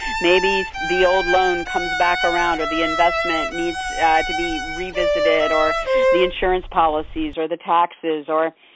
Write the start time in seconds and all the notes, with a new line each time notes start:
0.00 A5
0.73 G5
1.65 F#5
2.58 E5
3.51 F#5
4.94 D5
5.38 E5
5.85 C5